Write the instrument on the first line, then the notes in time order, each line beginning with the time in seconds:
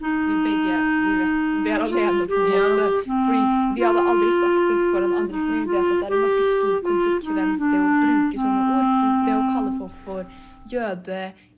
clarinet
0.00 D#4
1.88 F4
2.27 G4
3.05 C4
3.77 F4
5.29 D#4
5.65 F4
6.08 G4
6.81 F4
7.22 D#4
7.57 D4
8.33 C4